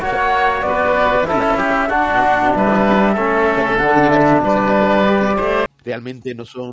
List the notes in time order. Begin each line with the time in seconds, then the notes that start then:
0.00 A#3 F#4 C#5 F#5
0.62 B3 B4 D5
1.25 C#4 E4 A4 E5
1.57 G4
1.88 D4 F#4 F#5
2.54 G3 B4 E5
3.12 A3 C#4 A4
3.78 D3 D4 F#5
4.08 E5
4.42 G3 B4 D5
5.05 G4
5.36 A3 C5